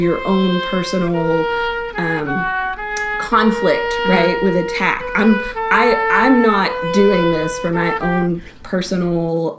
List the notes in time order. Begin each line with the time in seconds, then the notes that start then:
0.00 C5
1.13 A#4
1.93 G#4
2.25 F#4
2.76 G#4
3.30 A#4
4.99 B4
5.54 A4
6.62 B4
7.73 A4
8.00 G4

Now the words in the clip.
your own personal um, conflict right with attack. I'm i i'm not doing this for my own personal